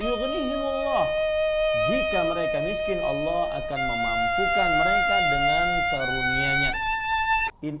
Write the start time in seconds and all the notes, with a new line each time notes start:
0.00 D#5
3.75 F5
5.99 F#5
6.73 A5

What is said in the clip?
yughnihimullah jika mereka miskin Allah akan memampukan mereka dengan karunia-Nya. In